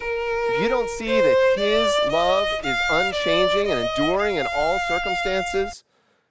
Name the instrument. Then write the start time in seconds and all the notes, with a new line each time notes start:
violin
0.00 A#4
1.06 C5
1.57 D5
2.09 D#5
2.63 F5
3.12 D5
3.65 D#5
4.19 F5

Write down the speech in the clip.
If you don't see that his love is unchanging and enduring in all circumstances,